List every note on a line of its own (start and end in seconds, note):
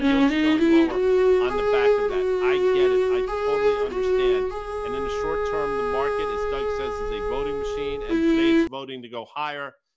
0.00 0.29 C#4
0.29 0.59 D#4
0.59 0.89 E4
0.90 1.49 F#4
1.49 2.09 G#4
2.09 3.27 F#4
3.27 3.87 G#4
3.91 4.50 F#4
4.50 8.09 G#4
8.09 8.67 E4